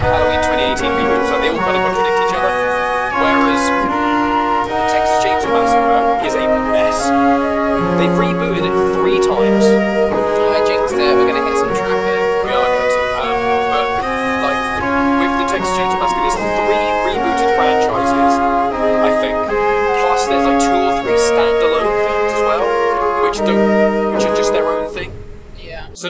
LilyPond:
<<
  \new Staff \with { instrumentName = "flute" } { \time 4/4 \tempo 4 = 77 fis''2 ais''4 gis''4~ | gis''4 ais''4 fis''4 f''4 | dis''4 f''8 dis''8 cis''4 ais'4 | dis''4 b'4 cis''2 |
dis''4 fis''4 gis''2 | ais''4 gis''4 fis''4 f''4 | dis''4 gis''8 fis''8 f''4 dis''4~ | dis''4 cis''4 dis''4 b'4 | }
  \new Staff \with { instrumentName = "viola" } { \time 4/4 b'4 cis''8 b'8 cis''8 ais'8 dis''4 | cis''8 b'8 ais'2.~ | ais'8 gis'2~ gis'8 fis'4 | ais'4 gis'4 fis'8 gis'8 ais'4 |
b'4 cis''4 dis''4 cis''4~ | cis''4 c''4 ais'4 gis'4~ | gis'4 c''4 cis''2 | c''4 ais'8 gis'8 ais'4 gis'4 | }
  \new Staff \with { instrumentName = "trombone" } { \time 4/4 dis'4 cis'4 fis'2 | f'2 dis'4 cis'4 | dis'4 cis'2. | ais4 dis'4 cis'4 fis'4~ |
fis'2. f'4 | fis'8 f'8 dis'4 cis'8 dis'8 f'4 | dis'4 gis'2 ais'4 | gis'4 f'4 dis'2 | }
  \new Staff \with { instrumentName = "double bass" } { \time 4/4 b4 ais4 fis4 b4 | cis'4 d'4 dis'4 ais4 | c'4 cis'4 f4 fis4 | g4 gis4 ais4 fis4 |
b4 ais4 c'4 cis'4 | fis4 gis4 ais8 c'8 cis'4 | c'4 gis4 cis'4 ais4 | gis2 g4 gis4 | }
>>